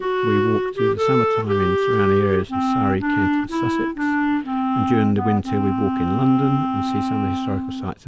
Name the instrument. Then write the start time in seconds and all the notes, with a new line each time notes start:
clarinet
0.00 F#4
0.74 G4
0.96 A4
1.46 G4
2.48 C4
2.98 D4
3.48 E4
3.94 D4
4.43 C4
5.14 B3
5.44 C4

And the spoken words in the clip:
We walk through the summertime in surrounding areas in Surrey, Kent, and Sussex. And during the winter, we walk in London and see some of the historical sites